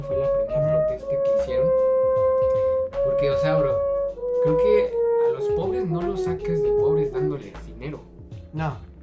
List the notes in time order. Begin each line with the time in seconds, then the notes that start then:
0.00 C#5
0.47 D#5
0.99 C#5
1.46 C5
2.91 C#5
4.16 B4
4.90 A#4
5.37 G#4
5.63 F#4
5.89 F4
6.13 F#4
6.38 G#4
7.11 F#4